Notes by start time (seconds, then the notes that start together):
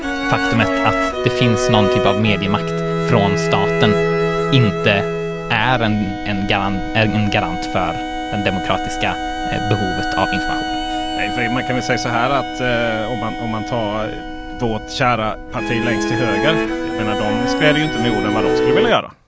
0.00 A#3 C#4 C#5 F#5
0.59 E5
1.10 B3 F#4 B4 D#5
2.23 E3 G#4 E5
5.57 B3 D#4 F#5
15.56 G#3 E4 G#5
16.14 A3
16.66 B3 F#5
17.25 C#4
17.78 B2 D#4
18.36 A4